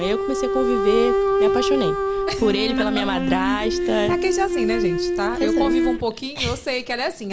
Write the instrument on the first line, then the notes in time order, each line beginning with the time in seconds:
viola
0.00 G4
2.38 C4
3.59 F4
5.37 E4